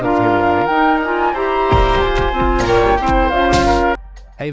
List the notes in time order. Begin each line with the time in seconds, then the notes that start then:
0.00 D4 F4 A#4 F5
0.66 D#4 G5
1.04 F4 G#5
1.33 E4 G4 C5 A#5
2.01 F4 G#5
2.32 C4 F4
2.65 A#3 C#5 G5
2.99 C4 E4 C5
3.28 C#4 F4 F5
3.65 A#4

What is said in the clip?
dat het hele jaar heen. Hey,